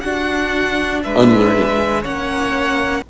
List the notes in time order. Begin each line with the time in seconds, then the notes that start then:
0.00 D4 F#4 F#5
1.03 G#3 B4 E5
2.01 A#3 C#4 C#5 F#5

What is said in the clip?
unlearned,